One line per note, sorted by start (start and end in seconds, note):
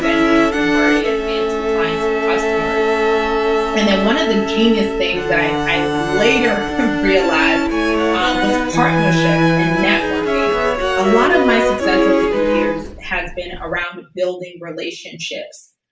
0.00 0.52 C#4
0.00 0.51 E4
0.00 7.70 A4
0.00 0.51 E5
0.51 1.03 D4
0.51 1.03 F#5
1.03 5.13 A3
1.03 5.14 C#4
1.03 5.14 E5
5.13 6.67 D3
5.13 7.20 D4
5.13 7.17 F#5
6.69 7.18 D4
7.17 7.69 C#4
7.17 8.19 E4
7.17 7.68 A5
7.70 8.20 A3
7.70 8.21 C#5
7.70 7.96 G#5
7.98 8.73 F#5
8.19 8.71 B3
8.19 8.71 D#4
8.19 10.26 B4
8.73 9.74 E3
8.73 9.98 E4
8.73 10.25 G#5
9.74 10.00 E4
9.98 10.24 D#4
9.98 10.75 G#4
10.24 10.50 C#4
10.24 11.29 C#5
10.24 10.77 E5
10.52 10.78 B3
10.77 11.31 A#3
10.77 11.79 F#4
10.77 11.04 F#5
11.04 11.29 E5
11.29 11.79 B3
11.29 11.81 B4
11.29 11.79 D#5
11.79 12.30 C#4
11.79 12.31 E4
11.79 12.83 G#4
11.79 12.30 C#5
12.31 12.83 G#3
12.31 12.83 D#4
12.31 12.82 B4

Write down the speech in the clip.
then being converted into clients and customers. And then one of the genius things that I, I later realized um, was partnerships and networking. A lot of my success over the years has been around building relationships.